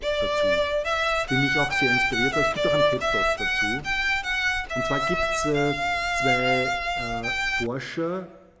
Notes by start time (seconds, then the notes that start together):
0.02 D5
0.84 E5
1.28 F#5
1.70 G5
2.12 F#5
2.32 E5
2.56 D5
3.00 E5
3.37 F#5
3.84 G5
4.23 F#5
4.69 E5
5.53 F5
7.22 G5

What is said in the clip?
dazu, die mich auch sehr inspiriert hat. Es gibt auch einen TED-Talk dazu. Und zwar gibt es äh, zwei äh, Forscher,